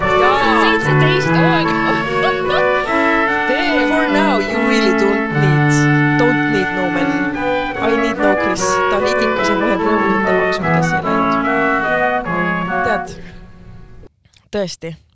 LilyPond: <<
  \new Staff \with { instrumentName = "trumpet" } { \time 4/4 \tempo 4 = 147 d''4 cis''4 b'2 | cis''2 d''4 e''4 | fis''2 e''2~ | e''4 fis''2.~ |
fis''2 g''4 fis''8 e''8 | d''4 cis''4 d''4 e''8 d''8 | cis''4 dis''4 e''8 fis''8 cis''4 | e''4 dis''4 cis''2 | }
  \new Staff \with { instrumentName = "oboe" } { \time 4/4 a'2. gis'4 | a'4 cis''4 b'4 a'4~ | a'4 b'2 a'4~ | a'1~ |
a'2 b'4 cis''4 | fis'8 gis'8 ais'4 b'2 | a'2 gis'8 fis'8 e'4 | fis'2 gis'4 fis'4 | }
  \new Staff \with { instrumentName = "clarinet" } { \time 4/4 fis'4 e'4 fis'4 e'4~ | e'4 fis'2 e'4 | d'2. cis'4~ | cis'4 d'2.~ |
d'2. cis'4 | d'8 e'8 fis'2 e'4~ | e'4 fis'4 b4 cis'4~ | cis'4 b4 gis4 ais4 | }
  \new Staff \with { instrumentName = "double bass" } { \time 4/4 fis8 gis8 a4 d4 e4 | a4 ais4 b4 cis'4 | d'4 b4 g4 a4~ | a4 d2. |
d'4 cis'4 b4 ais4 | b4 fis4 b8 a8 gis4 | a8 g8 fis4 e4 a4 | ais4 b4 f4 fis4 | }
>>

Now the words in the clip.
sa oled seitseteist, oh my god For now you really don't need, don't need no men. I need no Chris, ta on idikas ja ma olen rõõmus, et temaga suhtesse ei läinud. tead, tõesti,